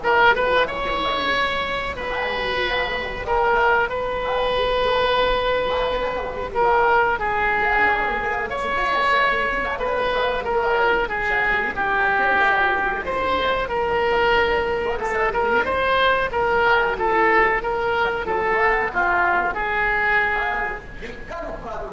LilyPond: \new Staff \with { instrumentName = "oboe" } { \time 4/4 \tempo 4 = 92 ais'8 b'8 cis''2 b'4~ | b'4 ais'4 b'2~ | b'2 ais'4 gis'4~ | gis'4 cis''2 b'4 |
ais'4 gis'4 g'2 | c''4 ais'2 a'8 ais'8 | c''4 ais'4 a'4 ais'4 | a'4 f'4 gis'2 | }